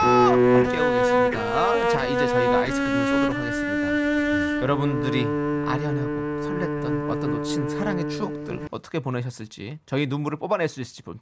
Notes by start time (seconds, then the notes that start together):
0.01 B2
0.65 B3
1.34 A#3
1.99 B3
2.67 C#4
3.31 D4
4.68 D3